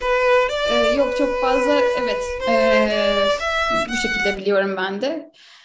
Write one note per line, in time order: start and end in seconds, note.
0.00 0.48 B4
0.48 0.97 D5
0.99 2.39 B4
2.39 2.87 C5
2.90 3.38 D5
3.39 3.87 E5
3.88 4.36 F#5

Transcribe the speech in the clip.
E, yok çok fazla evet e, bu şekilde biliyorum ben de.